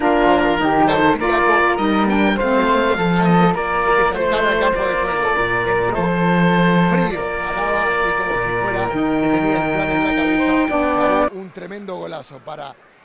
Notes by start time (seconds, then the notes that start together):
0.00 A#3 D4 F4 A#4
0.57 D#3 D#4 G4
0.86 A4 C5
1.18 A#3 F4 A#4 D5
1.76 G3 D#4 D#5
2.07 D4 G5
2.36 A3 C4 C5 F5
2.97 F3 F4 A4
3.24 D#5
3.54 A#3 A#4 D5
4.12 A3 C5
4.74 A#3 D5
5.06 A#4
5.22 A4
5.35 A#2 A#4
5.94 F3 A4 C5
7.10 A#3 A#4 D5
8.32 A#2
8.89 D#3 D#4 G5
10.08 D#4
10.37 C5
10.69 B3 D4 D5